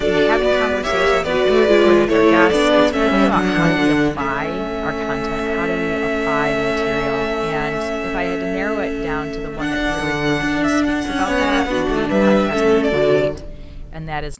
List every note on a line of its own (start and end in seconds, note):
0.00 0.41 D4
0.00 0.83 F#4
0.00 0.42 A4
0.00 0.83 D5
0.43 0.84 B3
0.43 0.83 B4
0.83 1.24 A#3
0.83 1.24 G4
0.83 1.25 C#5
0.83 1.24 E5
1.24 1.45 B3
1.24 1.67 F#4
1.24 2.09 B4
1.24 2.07 D5
1.49 1.67 A3
1.67 2.08 G#3
1.67 2.08 F4
2.08 2.50 A3
2.08 2.49 E4
2.08 2.71 A4
2.08 2.49 C#5
2.49 2.93 B3
2.49 2.92 D4
2.49 2.90 D5
2.71 2.90 G#4
2.90 3.11 A3
2.90 3.31 C#4
2.90 11.24 A4
2.90 3.31 E5
3.11 3.32 G3
3.31 3.55 F#3
3.31 4.15 D4
3.31 4.14 F#5
3.55 3.76 E3
3.76 4.17 D3
4.15 9.58 A3
4.15 9.57 C#4
4.15 9.60 E5
9.58 10.00 D4
9.58 11.26 D4
9.58 10.63 F#5
10.01 10.42 D3
10.42 11.04 D4
10.63 10.84 E5
10.84 12.09 F#5
11.07 11.27 C#4
11.25 11.48 B3
11.25 11.67 C#4
11.25 11.66 C#5
11.48 11.65 A#3
11.65 11.86 B3
11.65 12.52 D4
11.65 12.09 F#4
11.88 12.09 A3
12.09 12.51 G3
12.09 12.50 B4
12.09 12.82 E5
12.50 12.92 A3
12.50 12.91 C#4
12.50 13.33 A4
12.82 13.34 D5
12.91 13.34 D3
12.91 13.33 F#4